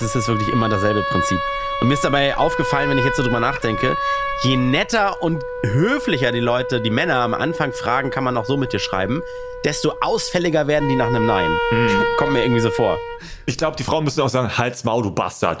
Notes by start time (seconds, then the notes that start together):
0.00 C#5
2.38 B4
3.61 C#5
4.79 B4
10.78 A#4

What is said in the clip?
Es ist wirklich immer dasselbe Prinzip. Und mir ist dabei aufgefallen, wenn ich jetzt so drüber nachdenke, je netter und höflicher die Leute, die Männer am Anfang fragen, kann man auch so mit dir schreiben desto ausfälliger werden die nach einem Nein. Hm. Kommt mir irgendwie so vor. Ich glaube, die Frauen müssen auch sagen, halt's Maul, du Bastard.